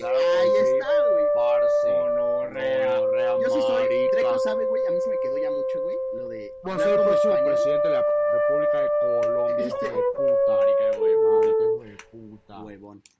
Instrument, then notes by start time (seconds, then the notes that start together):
horn
0.00 C5
0.84 D5
2.53 C5
6.75 D5
9.70 C#5
9.93 B4
10.14 C#5
10.97 A4